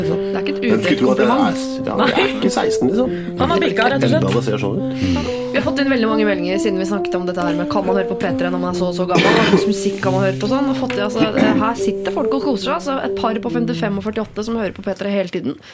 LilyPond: \new Staff \with { instrumentName = "tuba" } { \time 4/4 \tempo 4 = 138 g2. c'4~ | c'8 b8 c'8 b8 a8 g8 f4 | g4 c2 c'4 | b4 c'4 d'4 e'4 |
f'4 d'4 ais4 c'4 | f2 g4 c4 | c'4 b4 c'4 g4 | a8 g8 fis4 g4 e4 | }